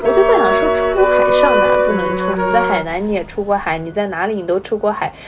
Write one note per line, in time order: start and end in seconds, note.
0.00 0.95 A#3
0.00 0.46 G4
0.00 0.96 C#5
0.00 0.95 E5
0.46 2.85 F#4
0.95 1.90 B3
0.95 2.37 B4
0.95 1.88 D5
1.88 2.86 F#3
1.88 2.84 C#5
2.37 2.84 A#4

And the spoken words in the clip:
我就在想说出海上哪儿不能出？你在海南你也出过海，你在哪里你都出过海，